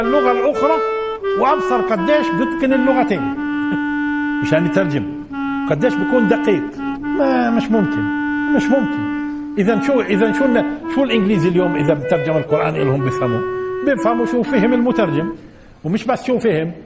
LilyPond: \new Staff \with { instrumentName = "clarinet" } { \time 4/4 \tempo 4 = 125 g'4 a'4. g'8 fis'4 | e'4. d'4 cis'8 d'4~ | d'2. cis'4 | d'2 cis'8 d'8 e'8 cis'8 |
d'1 | cis'4 d'4. e'8 fis'8 e'8 | d'4 b'4 a'8 g'8 fis'4~ | fis'4 e'4 d'4 e'4 | }